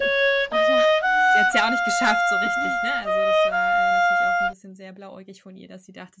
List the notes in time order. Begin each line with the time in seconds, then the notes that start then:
0.00 C#5
0.51 D#5
1.01 F#5
1.52 F5
3.04 D#5
3.50 F5